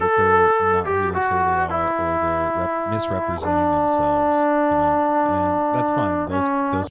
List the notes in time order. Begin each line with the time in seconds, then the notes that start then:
0.00 A4
0.84 G4
1.14 F#4
1.69 E4
3.44 D4
6.29 C#4